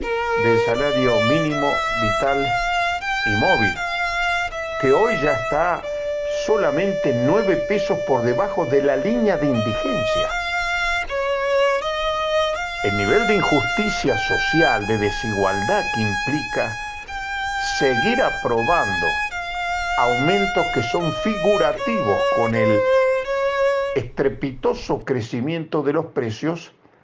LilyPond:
\new Staff \with { instrumentName = "violin" } { \time 4/4 \tempo 4 = 80 ais'4 d''4 e''4 f''4 | g''4 f''4 e''4.~ e''16 d''16~ | d''1~ | d''8. dis''4 f''4 cis''4 dis''16~ |
dis''8. f''2 g''4 gis''16~ | gis''2~ gis''8. g''4~ g''16~ | g''8. gis''4 f''2~ f''16 | dis''4 cis''4 c''4 cis''4 | }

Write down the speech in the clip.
del Salario Mínimo Vital y Móvil, que hoy ya está solamente nueve pesos por debajo de la línea de indigencia. El nivel de injusticia social, de desigualdad que implica seguir aprobando aumentos que son figurativos con el estrepitoso crecimiento de los precios,